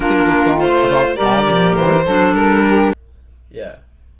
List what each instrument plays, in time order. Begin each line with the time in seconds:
0.00 cello A#3, clarinet D4, saxophone F4, violin A#4
0.56 cello A3, clarinet F4, violin C5
1.16 cello G3, clarinet G4, saxophone A#4, violin D5
1.49 cello F3
1.76 cello E3, violin C5
2.04 cello F#3, clarinet D4, saxophone A4
2.33 cello G3, violin A#4
2.64 saxophone G4